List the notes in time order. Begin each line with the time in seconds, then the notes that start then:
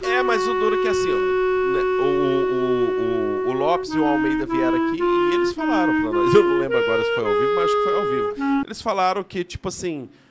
0.00 F#4
3.87 D#4
4.46 E4
4.96 F4
5.56 D#4
6.09 F4
6.67 A#4
7.22 G#4
8.36 C#4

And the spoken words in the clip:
É, mas o duro é que assim, ó, né, o, o, o, o Lopes e o Almeida vieram aqui e eles falaram pra nós. Eu não lembro agora se foi ao vivo, mas acho que foi ao vivo. Eles falaram que, tipo assim,